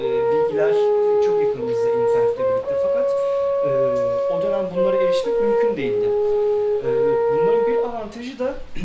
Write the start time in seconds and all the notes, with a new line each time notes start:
0.00 A#4
0.50 G#4
1.58 A#4
2.36 C5
2.64 C#5
4.74 C5
5.23 A#4
5.78 G#4
6.83 A#4